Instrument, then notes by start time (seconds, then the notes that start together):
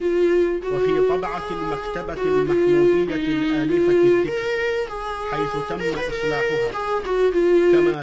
viola
0.01 F4
0.62 F#4
1.22 G#4
2.17 F#4
2.45 F4
3.08 D#4
3.68 F4
4.26 A#4
4.87 G#4
5.79 A#4
5.96 B4
6.09 A#4
6.72 G#4
7.05 F#4
7.32 F4